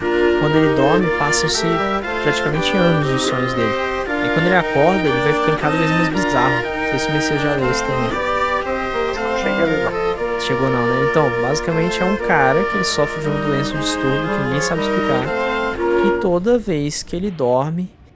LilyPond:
<<
  \new Staff \with { instrumentName = "oboe" } { \time 4/4 \tempo 4 = 118 ais'4. c''8 d''4 e''4 | f''4 g''4 dis''2 | f''4 g''2 a''4 | ais''4 g''2 f''8 dis''8 |
d''4 dis''4 f''4. dis''8 | d''2. c''4 | d''2 dis''4 c''4~ | c''8 cis''8 dis''4 f''4 ais'4 | }
  \new Staff \with { instrumentName = "viola" } { \time 4/4 f'4 g'8 a'8 ais'2 | c''4 g'2 c''4 | ais'2 d''4 dis''4 | ais'2. c''4 |
d''4 c''2 ais'8 a'8 | ais'2. c''4 | ais'2. gis'4~ | gis'4 ais'4 c''4 f'4 | }
  \new Staff \with { instrumentName = "cello" } { \time 4/4 d'4 dis'4 f'4 g'4 | f'4 d'4 dis'8 f'8 g'4 | f'4 dis'4 d'4 dis'4 | f'4 dis'4. d'8 c'4 |
g'2 c'4 f'4~ | f'1~ | f'2 dis'2 | f'4 dis'4 c'4 cis'4 | }
  \new Staff \with { instrumentName = "bassoon" } { \time 4/4 ais4 dis4 ais4 a8 g8 | a4 b4 c'2 | d'4 dis'4 ais4 c'4 | d'4 dis'2 a4 |
b4 c'8 ais8 a8 g8 f4 | ais2. a4 | ais4 gis4 g4 gis4 | g8 f8 g4 a4 ais4 | }
>>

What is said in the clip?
Quando ele dorme, passam-se praticamente anos nos sonhos dele. Aí quando ele acorda, ele vai ficando cada vez mais bizarro. Não sei se o Messias já leu esse também. Não cheguei a ler, não. Chegou não, né? Então, basicamente é um cara que ele sofre de uma doença, um distúrbio que ninguém sabe explicar, que toda vez que ele dorme,